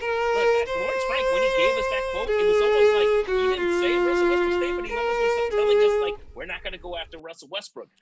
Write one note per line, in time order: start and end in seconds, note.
0.00 0.65 A#4
0.66 2.26 C5
2.26 3.24 G#4
3.27 3.57 F#4
3.57 4.87 F4
4.89 5.50 A#4
5.50 6.15 G#4